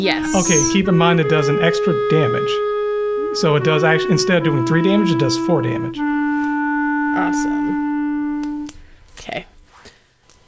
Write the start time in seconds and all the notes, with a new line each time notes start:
0.00 D#4
0.41 E4
0.81 F#4
1.19 G#4
3.57 F#4
4.37 E4
5.94 D4